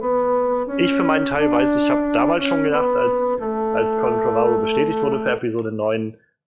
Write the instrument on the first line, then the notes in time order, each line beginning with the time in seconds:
bassoon
0.00 B3
0.66 C#4
1.37 D4
2.37 C#4
2.71 B3
3.39 A3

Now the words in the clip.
ich für meinen Teil weiß, ich habe damals schon gedacht, als, als Colin Trevorrow bestätigt wurde für Episode 9,